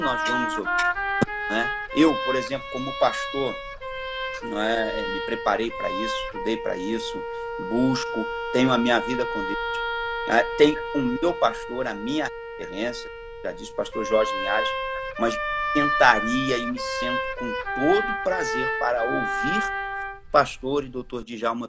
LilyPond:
\new Staff \with { instrumentName = "oboe" } { \time 4/4 \tempo 4 = 95 dis'4 f'8 g'8 gis'4 c''4 | cis''2 c''4 ais'4~ | ais'4 c''4 ais'2~ | ais'1~ |
ais'1~ | ais'2 c''2 | d''2~ d''8 c''4 b'8 | g'4 a'4 g'2 | }